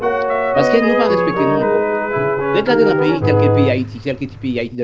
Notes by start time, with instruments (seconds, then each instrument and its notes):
0.00 tuba A#3, trombone F#4, horn C#5, trumpet F#5
0.28 trumpet E5
0.54 tuba B3, trumpet D#5
0.80 trombone G#4, horn B4
1.07 tuba F3, trumpet C#5
1.31 tuba G3, trombone D#4, horn A#4
1.60 tuba G#3, trumpet B4
1.87 horn G#4
2.11 tuba C#3, trombone E4
2.39 trombone C#4
2.65 tuba D#3, trombone A#3, horn G4, trumpet A#4
2.95 trombone B3
3.07 trombone C#4
3.20 tuba G#2, trombone B3, horn D#4, trumpet G#4